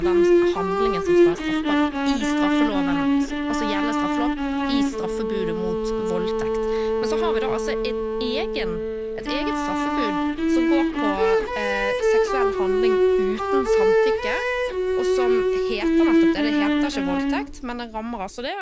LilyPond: \new Staff \with { instrumentName = "viola" } { \time 4/4 \tempo 4 = 110 f'4 g'4 f'8 dis'8 d'8 cis'8 | d'4 cis'4 d'2 | cis'4 a2.~ | a1~ |
a4 d'2 e'4 | d'8 a'8 b'4 a'8 g'8 fis'4~ | fis'8 g'8 a'4 b'4 fis'4~ | fis'4 e'4 d'4 cis'4 | }